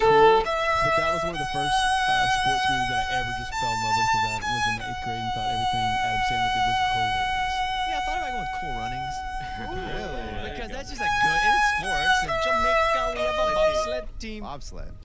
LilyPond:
\new Staff \with { instrumentName = "violin" } { \time 4/4 \tempo 4 = 137 a'4 e''2 fis''4~ | fis''1 | a''2 gis''4 fis''4~ | fis''1~ |
fis''1~ | fis''1~ | fis''4 gis''2 fis''4 | e''2 dis''2 | }